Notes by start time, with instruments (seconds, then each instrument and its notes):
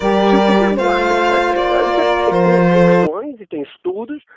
0.00 cello G3, saxophone G4, horn A#4, violin D5
0.76 cello A3, saxophone F4, horn C5, violin F5
1.55 cello A#3, violin D5
1.91 horn A#4
2.30 cello F3, violin C5
2.71 horn A4